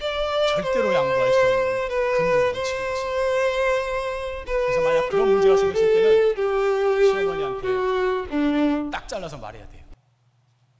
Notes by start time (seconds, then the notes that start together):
0.00 D5
0.62 C5
1.89 B4
2.53 C5
4.47 B4
5.10 G4
5.74 A4
6.36 G4
7.62 F#4
8.30 D4